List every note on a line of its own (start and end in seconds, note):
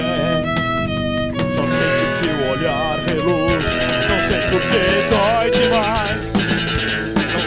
0.00 0.44 D#5
0.44 0.87 E5
0.87 1.32 D#5
1.33 2.24 C#5
2.24 3.14 D#5
3.15 3.60 C#5
3.62 4.07 D#5
4.07 4.30 E5
4.30 4.50 D#5
4.50 5.40 C#5
5.40 5.85 B4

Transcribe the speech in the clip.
é, só sente o que o olhar reluz. Não sei por que dói demais, não